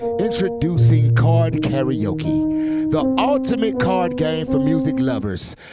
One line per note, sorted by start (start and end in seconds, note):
0.00 0.74 A#3
0.75 1.49 A#2
1.49 2.23 D#3
2.23 2.97 D#4
3.00 3.73 C4
3.73 4.46 B3
4.46 5.21 C4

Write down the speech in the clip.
Introducing Card Karaoke, the ultimate card game for music lovers.